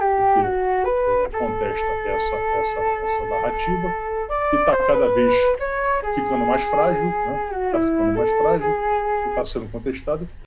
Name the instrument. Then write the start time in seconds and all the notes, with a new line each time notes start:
flute
0.00 G4
0.43 F#4
0.84 B4
1.32 A4
4.28 D5
4.71 C5
4.92 B4
5.59 C#5
6.02 G#4
7.51 F#4
7.72 E4
8.15 A4
8.59 G#4